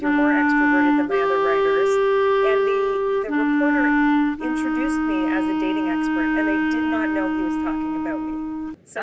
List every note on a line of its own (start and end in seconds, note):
0.00 1.08 D4
1.08 3.26 G4
3.27 4.36 D4
4.37 8.73 D#4